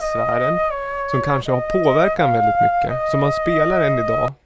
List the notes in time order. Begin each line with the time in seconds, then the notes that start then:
0.00 D#5
0.70 C#5
1.45 D#5
2.17 F5
2.88 D#5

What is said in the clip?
sfären som kanske har påverkan väldigt mycket, som man spelar än idag